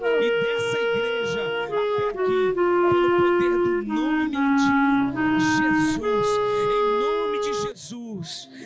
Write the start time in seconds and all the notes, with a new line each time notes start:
0.00 A#4
1.69 G#4
2.14 F#4
2.54 F4
3.86 D#4
4.29 C#4
5.12 D#4
6.00 G#4